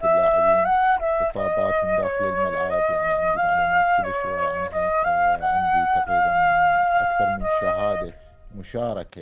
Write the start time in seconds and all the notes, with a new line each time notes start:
0.00 E5
0.65 F#5
0.99 E5
1.35 D#5
2.02 C#5
2.69 D#5
3.36 F5
4.03 C#5
4.71 D#5
5.04 F5
5.39 F#5
6.06 F5
7.40 D#5